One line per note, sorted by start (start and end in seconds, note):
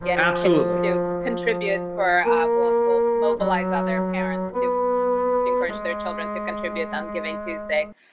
0.00 2.23 F3
2.23 3.37 A#3
3.39 4.52 F#3
4.52 5.66 B3
5.68 7.92 G#3